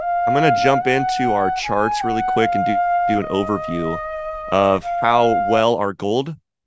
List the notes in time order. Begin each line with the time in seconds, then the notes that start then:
0.00 F5
0.80 F#5
1.63 G#5
2.01 F#5
2.41 F5
3.19 D#5
4.81 F5